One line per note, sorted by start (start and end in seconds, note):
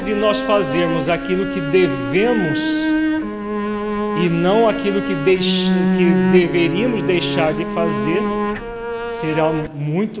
0.00 1.07 C4
1.10 2.16 C#4
2.16 3.21 D#4
3.21 4.27 G#3
4.27 5.34 C#4
5.35 6.41 F#3
6.41 7.49 C#3
7.49 8.56 G#3
8.57 9.64 A#3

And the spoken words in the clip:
de nós fazermos aquilo que devemos e não aquilo que, deix, que deveríamos deixar de fazer serão muito